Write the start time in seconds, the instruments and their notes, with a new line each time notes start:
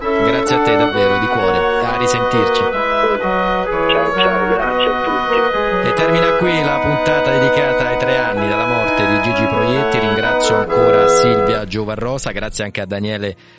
0.00 bassoon C#4, trombone E4, clarinet A4, oboe E5
0.46 bassoon D4, trombone D4, oboe F#5
0.92 bassoon B3, trombone F#4, clarinet B4
1.38 bassoon A#3, clarinet C#5
1.85 bassoon B3, clarinet B4, oboe D#5
2.31 bassoon A#3
2.71 bassoon G#3, trombone E4, oboe E5
3.20 bassoon F#3, trombone F#4, oboe D#5
3.65 bassoon E3, trombone G#4, oboe C#5
4.11 bassoon F#3, trombone F#4, clarinet A#4
4.60 bassoon B2, clarinet B4, oboe D#5
5.04 bassoon B3
5.27 bassoon A#3
5.53 bassoon G#3, trombone G#4
5.70 bassoon F#3
5.94 bassoon E3, oboe E5
6.41 bassoon B3, trombone D#4, oboe F#5
8.36 bassoon E4, trombone E4, oboe G#5
8.83 bassoon D#4
9.26 bassoon C#4, clarinet C#5
9.51 bassoon B3
9.73 bassoon A3, oboe F#5
10.20 bassoon B3, trombone D#4, clarinet B4
10.43 clarinet A4
10.65 bassoon E3, trombone B3, clarinet G#4, oboe E5